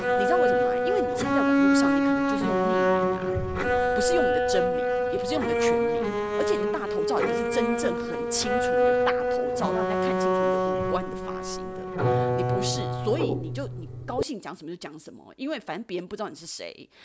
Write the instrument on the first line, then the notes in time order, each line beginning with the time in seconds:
double bass
0.00 B3
1.23 C#4
2.41 F#3
3.62 B3
5.42 A#3
6.02 G#3
7.25 A#3
8.43 B3
9.60 F#3
12.01 B2